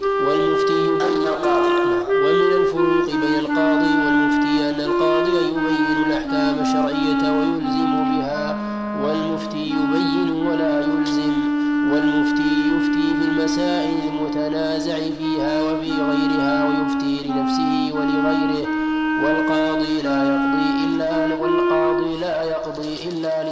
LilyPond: \new Staff \with { instrumentName = "clarinet" } { \time 4/4 \tempo 4 = 87 g'2 f'4 g'4 | f'8 dis'8 d'2 f'4 | dis'4 cis'8 c'8 cis'4 c'4 | gis2 cis'4 d'4~ |
d'1~ | d'2 dis'4 cis'4~ | cis'4 c'4 cis'4 dis'4~ | dis'4 cis'4. dis'8 f'4 | }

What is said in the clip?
والمفتي يبين أن القاضي. نعم. ومن الفروق بين القاضي والمفتي أن القاضي يبين الأحكام الشرعية ويلزم بها والمفتي يبين ولا يلزم. والمفتي يفتي في المسائل المتنازع فيها وفي غيرها ويفتي لنفسه ولغيره والقاضي لا يقضي إلا والقاضي لا يقضي إلا